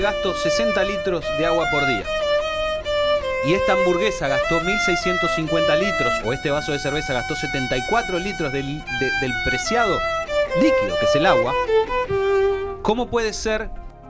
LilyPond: \new Staff \with { instrumentName = "violin" } { \time 4/4 \tempo 4 = 149 d''2. dis''4 | f''4 dis''8 d''8 dis''4 d''4 | c''2~ c''8 d''8 e''8 f''8~ | f''8 e''4 d''4 e''4 fis''8~ |
fis''1~ | fis''2 g''4 fis''4 | e''4. d''8 c''4 d''4 | c''8 b'8 a'8 b'8 g'2 | }